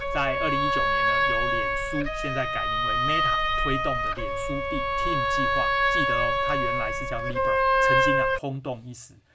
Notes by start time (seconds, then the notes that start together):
0.00 C#5
2.04 D#5
4.17 C#5
7.34 C5